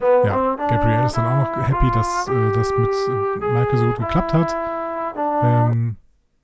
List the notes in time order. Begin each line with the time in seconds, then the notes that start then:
0.01 B3
0.31 C4
0.58 D4
1.13 E4
1.71 F4
2.26 G4
3.40 G#4
4.01 E4
5.15 D4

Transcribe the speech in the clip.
Gabrielle ist dann auch noch happy, dass äh, das mit äh, Michael so gut geklappt hat. Ähm,